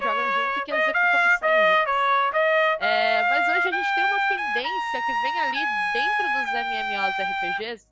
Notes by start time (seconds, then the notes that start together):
0.00 C#5
0.70 D#5
0.93 F5
1.42 D#5
1.86 C#5
2.32 D#5
2.81 F5
3.71 G5
4.37 G#5
4.63 A#5
5.54 G#5
6.45 G5